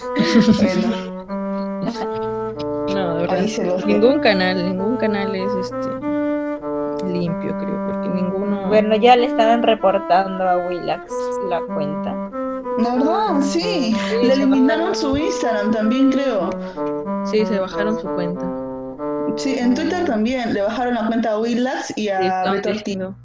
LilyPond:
\new Staff \with { instrumentName = "bassoon" } { \time 4/4 \tempo 4 = 95 b4 fis4 g4 a4 | d2 d'4. a8~ | a8 b8 c'8 d'4 d4 g8~ | g2~ g8 d'4 e'8~ |
e'8 f'4 b4 g4 c'8 | b8 a8 g8 f8 g4 a4 | b4 c'4 fis8 d8 g8 fis8 | e8 d8 c4 d4 g,4 | }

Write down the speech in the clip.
bueno, no, de verdad. ahí se los Ningún canal, ningún canal es este limpio, creo, porque ninguno. Bueno, ya le estaban reportando a Willax la cuenta. La verdad, sí. Sí, Le eliminaron su Instagram también, creo. Sí, se bajaron su cuenta. Sí, en Twitter también le bajaron la cuenta a Willax y Sí, a Beto Ortiz.